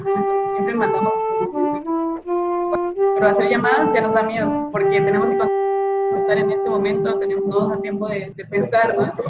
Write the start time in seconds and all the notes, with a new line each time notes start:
0.00 G4
0.75 A4
1.49 D4
1.82 E4
2.22 F4
2.93 G4
3.59 A4
4.37 D4
4.73 G4